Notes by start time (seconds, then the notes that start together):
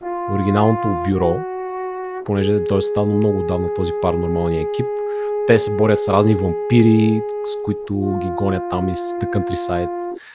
0.01 F4
1.11 F#4
2.25 G#4
7.91 F4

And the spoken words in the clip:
оригиналното бюро, понеже той е станал много отдавна този паранормалния екип, те се борят с разни вампири, с които ги гонят там из The Countryside.